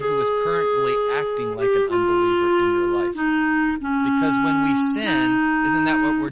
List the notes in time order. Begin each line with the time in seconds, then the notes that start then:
0.00 G#4
1.58 G4
1.89 F4
3.14 D#4
3.80 C#4
5.03 D#4